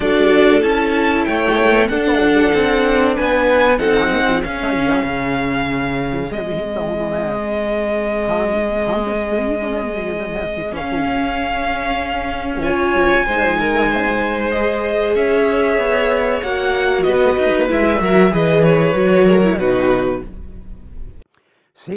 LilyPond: <<
  \new Staff \with { instrumentName = "violin" } { \time 4/4 \tempo 4 = 95 d''4 a''4 g''4 fis''4~ | fis''4 gis''4 fis''4 f''4~ | f''2 dis''2~ | dis''1~ |
dis''4 f''2. | gis''2. dis''4 | e''2 fis''4 dis''4 | e''4 dis''8 cis''4. b'4 | }
  \new Staff \with { instrumentName = "violin" } { \time 4/4 a'2 cis''4 a'4~ | a'4 b'4 a'8 gis'4.~ | gis'1~ | gis'1~ |
gis'1 | cis''4 c''8 ais'8 c''2 | cis''2. b'4~ | b'8 ais'8 b'4. ais'8 fis'4 | }
  \new Staff \with { instrumentName = "viola" } { \time 4/4 fis'4 e'2 d'4~ | d'2 dis'4 cis'4~ | cis'2 c'2~ | c'1~ |
c'4 cis'2. | f'4 dis'2 gis'4~ | gis'2 fis'2 | e'8 fis'8 gis'4 fis'8. e'16 dis'4 | }
  \new Staff \with { instrumentName = "cello" } { \time 4/4 d'4 cis'4 a4 d'4 | c'4 b4 c'4 cis'4 | cis2 gis2~ | gis1~ |
gis4 cis'2.~ | cis'4 gis2. | cis'4 b4 ais4 b8 dis'8 | gis8 fis8 e4 fis4 b,4 | }
>>